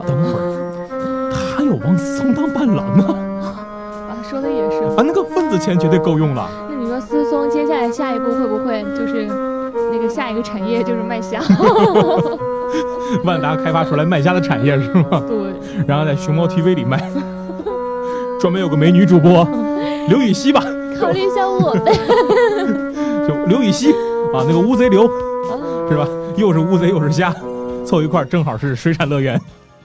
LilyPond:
\new Staff \with { instrumentName = "bassoon" } { \time 4/4 \tempo 4 = 68 f4 c'4 cis'4 g4 | gis4 dis4 dis'8 dis8 gis4 | ais4 c'4 cis'8 c'8 ais8 gis8 | fis4 gis8 ais8 b4 c'4 |
cis'4 cis4 fis2 | b4 cis'4 d'4 cis'4 | b8 a8 b8 cis'8 d'4 ais4 | b4 e4 fis4 b,4 | }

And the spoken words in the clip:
等会儿，他有王思聪当伴郎啊，啊，说的也是。啊，那个份子钱绝对够用了。那你说思聪接下来下一步会不会就是那个下一个产业就是卖虾？万达开发出来卖虾的产业是吗？对，然后在熊猫 TV 里卖，专门有个美女主播刘禹锡吧，考虑一下我呗。就刘禹锡啊，那个乌贼刘。啊，是吧？又是乌贼又是虾，凑一块儿正好是水产乐园。